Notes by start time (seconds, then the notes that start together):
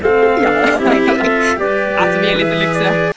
0.00 A3 C4 A4 F5
0.41 B3 D4
0.78 C4 E4 G4 E5
1.17 F4 A4
1.56 G3 G4 B4 D5
1.98 F3
2.35 E3 G#4 E5
2.74 D5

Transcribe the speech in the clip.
ja, vad är det? Alltså vi är lite lyxiga.